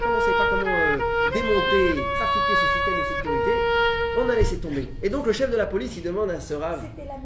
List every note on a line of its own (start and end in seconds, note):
0.00 0.64 A#4
0.64 0.96 G#4
0.99 1.30 A#4
1.30 1.95 C5
1.95 3.24 C#5
3.25 4.54 A#4